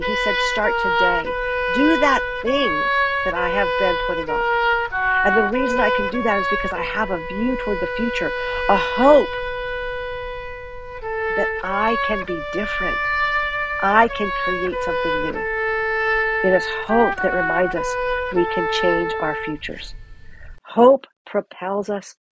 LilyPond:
\new Staff \with { instrumentName = "oboe" } { \time 4/4 \tempo 4 = 98 b'4 ais'4 b'2 | cis''4. b'4. ais'4 | fis'4 b'4 cis''4 b'4~ | b'1~ |
b'2 a'4 cis''4 | d''2. cis''4 | b'4 a'2~ a'8 g'8 | fis'4 b'4 a'2 | }